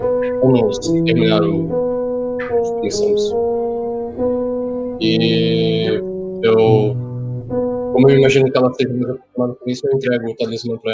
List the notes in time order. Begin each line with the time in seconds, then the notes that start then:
0.00 B3
0.84 E3
1.69 B3
2.49 A#3
2.92 G#3
3.30 A#3
4.17 B3
5.00 E3
5.82 F#3
6.66 B2
7.50 B3